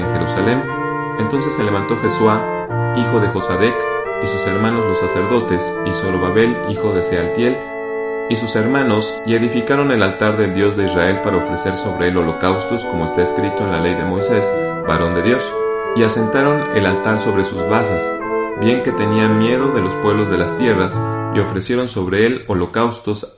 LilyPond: <<
  \new Staff \with { instrumentName = "trumpet" } { \time 4/4 \tempo 4 = 89 ais'2 c''2 | ais'4 d''4 e''4 c''4 | d''2 e''2~ | e''1 |
fis''8 e''8 fis''2.~ | fis''4 e''4 d''4 cis''4 | d''4 b'4 e''4 c''8 b'8 | a'4 b'2 a'4 | }
  \new Staff \with { instrumentName = "horn" } { \time 4/4 f'4 ais'2 a'4 | f'4 ais'2 a'4~ | a'1~ | a'1~ |
a'2 cis''4 fis'4 | b'2. a'4~ | a'4 g'4 e'2 | a'2 gis'4 e'4 | }
  \new Staff \with { instrumentName = "trombone" } { \time 4/4 d'4 f'4 g'4 f'8 dis'8 | d'4 f'4 g'4 e'4 | d'8 e'8 f'8 d'8 cis'2~ | cis'1 |
d'2 cis'4 d'4~ | d'4 b4 e'2 | d'2 b4 a8 b8 | c'4 f'4 e'8 d'8 cis'4 | }
  \new Staff \with { instrumentName = "tuba" } { \time 4/4 ais,8 c8 d4 dis4 f4 | ais,4 ais8 a8 g4 a8 g8 | f8 e8 d8 f8 a2~ | a1 |
d'4. cis'8 b8 ais8 b8 a8 | g8 fis8 g8 e8 fis8 gis8 a8 g8 | fis4 g4 gis4 a8 g8 | f8 e8 d4 e4 a,4 | }
>>